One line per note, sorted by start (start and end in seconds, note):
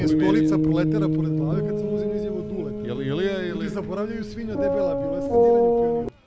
0.00 1.51 D#3
1.51 4.54 G#3
4.54 5.29 C#4
5.29 6.05 A#3